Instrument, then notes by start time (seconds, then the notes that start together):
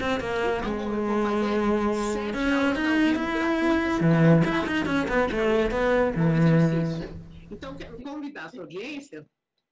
cello
0.00 C4
0.20 A#3
0.64 G#3
2.33 C#4
2.75 D#4
3.15 E4
4.00 E3
4.44 E4
4.66 D#4
4.85 C#4
5.08 B3
5.31 A3
5.70 B3
6.15 E3